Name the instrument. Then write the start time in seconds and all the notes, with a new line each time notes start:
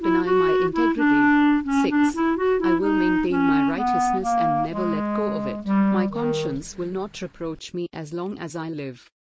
clarinet
0.00 E4
0.23 F#4
0.71 E4
0.95 D4
1.63 C#4
1.87 D4
2.13 E4
2.36 F#4
2.59 E4
2.79 D#4
3.28 C#4
3.74 B3
4.21 A#3
4.70 G#3
5.63 G3
6.09 D#3